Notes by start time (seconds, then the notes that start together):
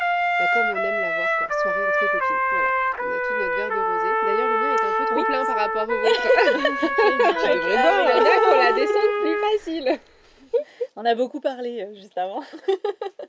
0.00 F5
0.74 E5
1.49 D5
2.20 C5
2.98 B4
3.70 A4
5.88 B4
6.58 C#5
7.35 B4
8.05 A4
8.78 G#4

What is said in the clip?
bah, comme on aime l'avoir, quoi. Soirée entre copines. Voilà. On a tout notre verre de rosé. D'ailleurs, le mien est un peu trop Oui. plein par rapport au vôtre. Devrais ah boire, Il y en a qu'on la descente plus facile. On a beaucoup parlé euh, juste avant.